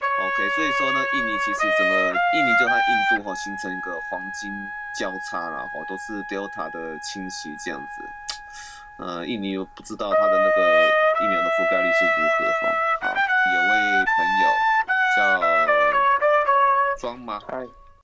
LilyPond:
\new Staff \with { instrumentName = "trumpet" } { \time 4/4 \tempo 4 = 113 cis''2. dis''4 | f''4 g''4 gis''2~ | gis''1~ | gis''1~ |
gis''2. dis''4~ | dis''4 e''2.~ | e''8 fis''16 g''16 fis''4. a''4. | fis''4 e''8 d''8 cis''8 d''8 cis''4 | }